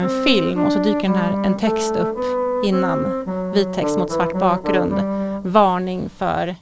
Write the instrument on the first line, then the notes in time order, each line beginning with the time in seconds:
bassoon
0.00 C4
0.54 D4
1.05 G3
1.62 A3
2.14 B3
2.71 C4
3.25 F#3
3.79 D3
4.08 E3
4.32 F#3
4.63 D3
4.88 G3